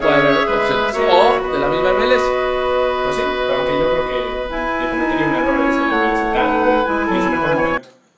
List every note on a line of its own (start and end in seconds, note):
0.00 0.45 C#4
0.00 0.92 G#4
0.00 0.47 C#5
0.00 1.43 E5
0.47 0.94 G#3
0.47 0.93 B4
0.92 1.41 A#3
0.92 4.46 F#4
0.92 1.40 C#5
1.41 4.48 B3
1.41 5.44 B4
1.41 4.49 D#5
4.49 6.35 E4
4.49 4.96 E4
4.49 5.90 G#5
4.97 5.42 D#4
5.42 5.89 C#4
5.42 6.36 C#5
5.89 6.84 A3
5.89 6.84 F#5
6.35 6.82 D#4
6.35 7.06 B4
6.84 7.08 G#3
6.84 7.78 E4
6.84 7.78 G#5
7.06 7.32 F#3
7.06 7.30 A4
7.32 7.78 E3
7.32 7.55 B4
7.57 7.78 C#5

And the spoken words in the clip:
puede haber opciones. Sí, o de la misma MLS. Pues sí, pero aunque yo creo que te cometería un error ahí el MLS tan joven, en su mejor momento.